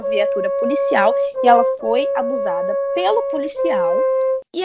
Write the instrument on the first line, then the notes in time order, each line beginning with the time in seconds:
horn
0.00 C#5
1.34 C5
1.79 C#5
3.55 C5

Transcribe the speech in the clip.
viatura policial e ela foi abusada pelo policial e